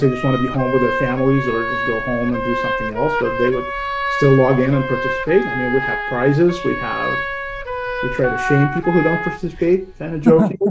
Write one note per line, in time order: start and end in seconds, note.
0.00 0.57 D#5
0.57 1.16 C5
1.16 2.32 C#5
2.32 2.91 C5
2.94 3.23 A#4
3.23 3.51 C5
3.51 4.68 C#5
4.71 5.26 C5
5.26 6.44 G#4
6.47 7.65 C#5
7.65 8.21 B4
8.21 8.80 F#4
8.82 9.41 G#4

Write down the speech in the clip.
they just want to be home with their families or just go home and do something else, but they would still log in and participate. I mean, we have prizes, we have we try to shame people who don't participate, kind of joking,